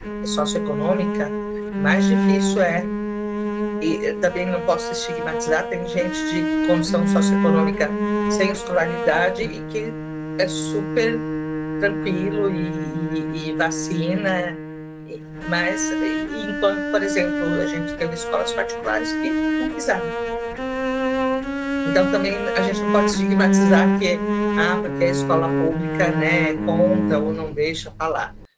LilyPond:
\new Staff \with { instrumentName = "cello" } { \time 4/4 \tempo 4 = 70 gis2 g4 gis4~ | gis4 ais2 dis'4 | g4 gis4 ais4 dis4~ | dis1~ |
dis2 dis'4 d'4~ | d'4 ais4 dis'4 ais4 | c'4 cis'4 ais8 gis8 g4 | gis4 cis4 dis4 gis,4 | }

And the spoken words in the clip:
socioeconômica, mais difícil é. E também não posso estigmatizar, tem gente de condição socioeconômica sem escolaridade e que é super tranquilo e, e, e vacina, mas enquanto, por exemplo, a gente teve escolas particulares que não quiseram. Então, também a gente não pode estigmatizar que, ah, porque a escola pública, né, é conta ou não deixa falar.